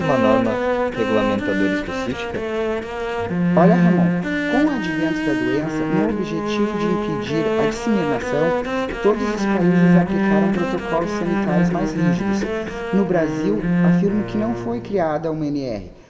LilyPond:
\new Staff \with { instrumentName = "cello" } { \time 4/4 \tempo 4 = 128 c'4 b4 c'4 d'4 | c'8 ais8 a4 ais4 f4~ | f4 d'4 dis'2 | dis4 gis2~ gis8 a8~ |
a8 ais4 b4 c'8 ais8 gis8 | g8 f4 g4 c'8 ais8 gis8 | g8 f8 dis8 f8 g8 a8 ais4 | dis4 f4 ais,2 | }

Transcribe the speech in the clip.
uma norma regulamentadora específica? Olha, Ramon, com o advento da doença, no objetivo de impedir a disseminação, todos os países aplicaram protocolos sanitários mais rígidos. No Brasil, afirmo que não foi criada uma NR,